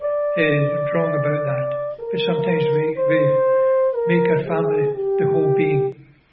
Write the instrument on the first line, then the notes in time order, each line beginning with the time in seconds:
horn
0.00 D5
1.99 A#4
2.96 C5
3.93 A#4
4.45 G#4
4.94 G4